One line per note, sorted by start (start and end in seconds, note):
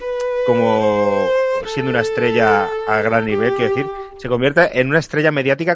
0.00 0.80 B4
0.80 1.63 C5
1.64 3.28 A4
3.30 4.12 G4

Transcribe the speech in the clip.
como siendo una estrella a gran nivel, quiero decir, se convierta en una estrella mediática